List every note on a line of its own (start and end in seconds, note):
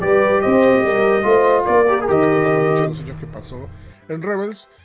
0.00 0.42 G3
0.00 1.23 G4
0.00 0.42 B4
0.00 0.41 D5
0.41 0.83 C4
0.41 0.83 C5
0.41 1.65 D#5
0.83 1.24 G3
0.83 1.24 A#4
1.23 1.65 A3
1.23 1.85 F4
1.23 1.64 C5
1.64 2.08 A#3
1.64 2.88 A#4
1.64 2.06 D5
1.88 1.98 G4
2.01 2.08 G#4
2.08 2.91 D#3
2.08 2.91 G4
2.08 2.93 D#5